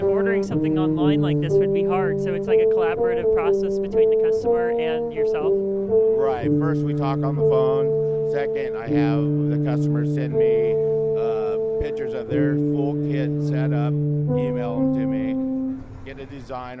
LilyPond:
\new Staff \with { instrumentName = "tuba" } { \time 4/4 \tempo 4 = 122 g4 dis4 d4 g4~ | g4 a4 ais8 a8 g4 | a4 ais4. a8 g4 | a4 d2 a4~ |
a2 d2~ | d4 a2.~ | a4 d2.~ | d4 b4 c'2 | }